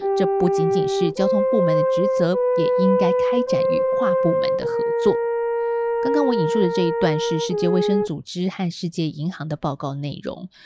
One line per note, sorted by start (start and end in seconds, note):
0.00 1.15 G4
1.15 2.31 C5
2.31 3.46 B4
3.46 4.61 C5
4.61 7.49 A#4
7.49 8.07 G#4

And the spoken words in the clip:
这不仅仅是交通部门的职责，也应该开展与跨部门的合作。刚刚我引述的这一段是世界卫生组织和世界银行的报告内容。